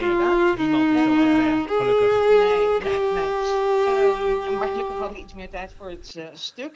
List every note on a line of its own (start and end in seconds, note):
0.00 0.57 F4
0.57 1.68 D#4
1.68 2.81 G#4
2.83 5.09 G4